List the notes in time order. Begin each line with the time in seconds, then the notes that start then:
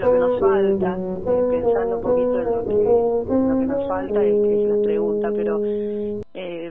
0.02 B3
0.40 G3
0.79 F#3
1.25 B3
1.63 A#3
2.05 B3
2.44 A#3
2.66 G#3
2.85 A#3
3.29 C4
3.67 C#4
4.08 G#3